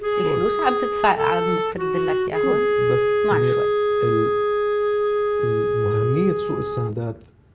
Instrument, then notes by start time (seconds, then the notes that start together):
clarinet
0.00 G#4
1.15 A4
1.76 F#4
2.30 G#4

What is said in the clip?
الفلوس عم تدفع عم بترد لك اياها هون. بس مع شوي. ال- المهمية سوق السندات